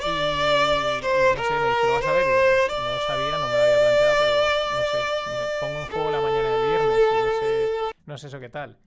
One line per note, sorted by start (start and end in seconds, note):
0.00 1.01 D5
1.02 1.35 C5
1.37 2.01 A#4
2.01 2.68 C5
2.68 5.89 D5
5.91 7.92 A4